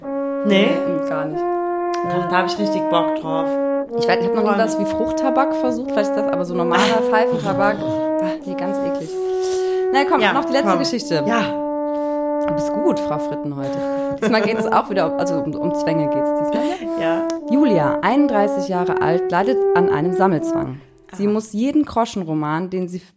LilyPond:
\new Staff \with { instrumentName = "horn" } { \time 4/4 \tempo 4 = 93 cis'2 f'2 | dis'4 cis'4 ais4 dis'4~ | dis'4 cis'4 b4. cis'8 | dis'4 cis'4 fis'2 |
e'4 d'2.~ | d'4 cis'4 a4 cis'4 | d'2 e'4 d'4 | cis'4 fis'4 g'4 fis'8 e'8 | }